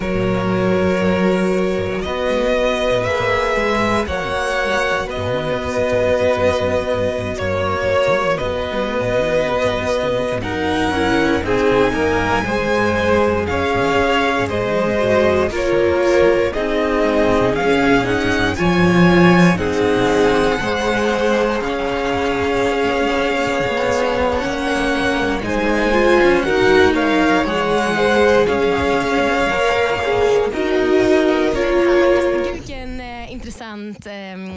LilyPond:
<<
  \new Staff \with { instrumentName = "violin" } { \time 4/4 \tempo 4 = 59 cis''2 dis''4 e''4 | fis''4 dis''2~ dis''16 cis''8.~ | cis''16 dis''2 fis''4 gis''8.~ | gis''4~ gis''16 f''4 dis''4 cis''8.~ |
cis''16 dis''4 f''8 fis''8 gis''4 fis''8.~ | fis''4~ fis''16 f''2~ f''8. | fis''4 gis''4 fis''8 f''8 fis''4 | f''2 dis''4 cis''4 | }
  \new Staff \with { instrumentName = "violin" } { \time 4/4 ais'2 b'2 | cis''4 b'2~ b'16 cis''8.~ | cis''16 b'2 ais'4 gis'8 ais'16~ | ais'16 c''4 cis''4 c''4 ais'8.~ |
ais'16 gis'2 cis''4 gis'8.~ | gis'16 c''4 cis''2~ cis''8.~ | cis''4 c''4 ais'8 cis''4 c''8 | cis''2 ais'2 | }
  \new Staff \with { instrumentName = "viola" } { \time 4/4 fis'2. gis'4 | fis'1~ | fis'2~ fis'8. e'8 dis'8.~ | dis'16 gis'2~ gis'8 fis'8 f'8.~ |
f'16 dis'4 cis'8 dis'8 f'4 dis'8.~ | dis'16 gis'2.~ gis'8. | cis'4 dis'8 f'8 fis'8 ais'8 gis'4~ | gis'4 ais'8 gis'8 fis'4 f'4 | }
  \new Staff \with { instrumentName = "cello" } { \time 4/4 fis2 b4 ais8 gis8 | ais4 b2~ b16 ais8.~ | ais16 b2 dis'8 cis'8 c'8 ais16~ | ais16 gis4 cis'4 gis4 ais8.~ |
ais16 c'4 cis'4 f4 c'8.~ | c'16 gis4 cis'2 b8. | ais4 gis8. cis'16 dis'4 gis4 | cis'4 ais4 dis'4 ais4 | }
>>